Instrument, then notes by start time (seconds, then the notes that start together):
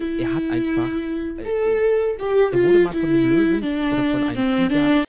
viola
0.00 E4
1.44 A4
2.19 G4
2.52 F4
2.93 E4
3.61 D4
4.34 C4
4.70 D4